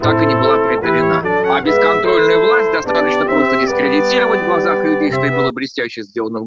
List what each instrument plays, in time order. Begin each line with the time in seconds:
0.00 tuba A2, trombone C4, horn E4, trumpet A4
0.40 tuba A3
0.81 tuba E3, trombone E4, horn G4, trumpet B4
1.01 trumpet C#5
1.21 tuba F#3, trombone D4, horn A4, trumpet D5
1.43 trombone C#4, trumpet F#5
1.63 tuba G#3, trombone B3, horn B4, trumpet E5
2.01 tuba A3, trombone E4, horn A4, trumpet C5
2.84 tuba B3, trombone D4, horn G4, trumpet D5
3.26 trombone C4, tuba C4, trumpet E5
3.67 tuba G3, trombone B3, trumpet D5
5.10 tuba C3, trombone C4, trumpet E5
5.30 trombone B3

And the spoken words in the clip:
так и не была преодолена. А бесконтрольную власть достаточно просто дискредитировать в глазах людей, что и было блестяще сделано в